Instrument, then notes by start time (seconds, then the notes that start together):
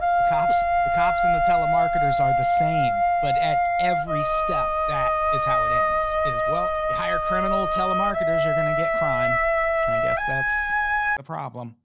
flute
0.00 F5
4.06 D#5
8.13 E5
10.16 G#5